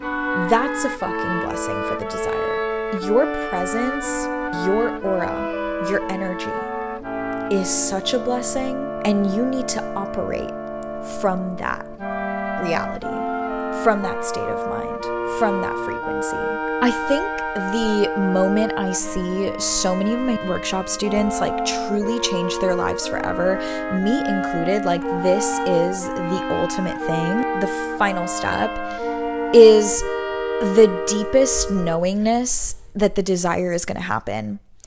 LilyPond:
<<
  \new Staff \with { instrumentName = "flute" } { \time 4/4 \tempo 4 = 60 b'4 cis''8 d''8 e''4 fis''4~ | fis''4 e''8 d''8 cis''4 e''8 d''8~ | d''1 | e''4 f''8 dis''8 d''2 |
g''2. dis''4~ | dis''4 f''4 cis''4 dis''4 | f''4 g''4 gis''4 g''4 | f''2 dis''2 | }
  \new Staff \with { instrumentName = "oboe" } { \time 4/4 fis'8 gis'8 a'8 b'8 cis''4 d''4~ | d''8 cis''8 b'4 a'4 g'8 f'8~ | f'1 | g'4 f'2 ais'4~ |
ais'2. c''4~ | c''2 ais'4. gis'8~ | gis'4 ais'4 c''4 g'4 | c''4 ais'2. | }
  \new Staff \with { instrumentName = "clarinet" } { \time 4/4 d'4 e'4 a'2 | d'4 e'4. b8 cis'4 | a1 | ais4 c'4 ais4 f'4 |
dis'1~ | dis'4 c'4 f'4 dis'4 | cis'8 c'16 cis'4~ cis'16 dis'2~ | dis'4 d'4 g'2 | }
  \new Staff \with { instrumentName = "bassoon" } { \time 4/4 b4 a2 d'8 cis'8 | b8 a8 gis4 a4 a,4 | d1 | g4 a4 ais4 ais,4 |
dis4 dis'4 dis4 gis4~ | gis4 a4 ais4 c'4 | cis'4 ais4 c'4 ais4 | gis4 ais4 dis2 | }
>>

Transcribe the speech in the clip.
That's a fucking blessing for the desire. Your presence, your aura, your energy is such a blessing, and you need to operate from that reality, from that state of mind from that frequency. I think the moment I see so many of my workshop students like truly change their lives forever, me included, like this is the ultimate thing. The final step is the deepest knowingness that the desire is going to happen.